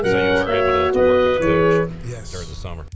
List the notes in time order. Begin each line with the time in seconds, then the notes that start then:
0.00 F#3 C#4 A#4 F#5
0.46 A#3 F#4 C#5 E5
0.93 B3 B4 D#5
1.39 E3 G#4 C#5